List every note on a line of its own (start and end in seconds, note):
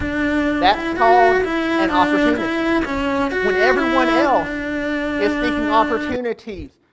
0.00 0.70 D4
0.72 0.96 E4
0.96 1.43 F#4
1.43 1.89 E4
1.89 2.36 D4
2.36 2.83 E4
2.84 3.31 C#4
3.31 3.77 F#4
3.77 4.25 E4
4.25 6.14 D4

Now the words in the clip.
That's called an opportunity. When everyone else is seeking opportunities